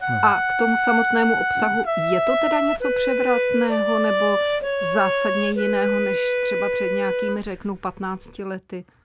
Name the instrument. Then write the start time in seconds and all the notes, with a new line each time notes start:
clarinet
0.00 F#5
1.85 E5
2.80 B4
3.69 D5
4.62 C#5
5.55 B4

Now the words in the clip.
No. A k tomu samotnému obsahu, je to teda něco převratného nebo zásadně jiného, než třeba před nějakými, řeknu, 15 lety?